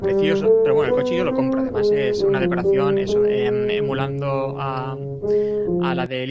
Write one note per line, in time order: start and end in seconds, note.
0.01 0.42 G3
0.42 0.86 A3
0.87 1.29 B3
1.29 1.72 C4
1.73 2.16 G#3
2.19 2.39 G3
2.39 2.61 F3
2.63 3.06 G3
3.07 3.90 G#3
3.90 5.21 C#3
5.22 5.65 G#3
5.66 6.06 F3